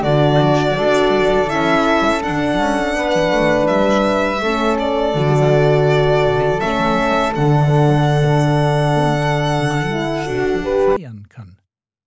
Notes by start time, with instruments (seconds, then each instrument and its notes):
0.00 double bass D3, horn D4, flute F#4, violin D5
0.76 double bass D4, horn F#4, flute A4
1.47 double bass C#4, horn E4, violin E5
2.21 horn D4, double bass D4, violin F#5
2.59 double bass C#4
2.94 double bass B3, flute B4
3.31 double bass A3
3.67 double bass G3, violin E5
4.40 double bass A3, horn C#4, flute A4
4.79 violin D5
5.14 double bass D3, horn F#4
6.59 double bass A3, horn C#4, violin E5
7.34 double bass D3, horn D4, violin F#5
9.90 horn E4
10.25 double bass D4, horn F#4
10.62 horn G4, flute B4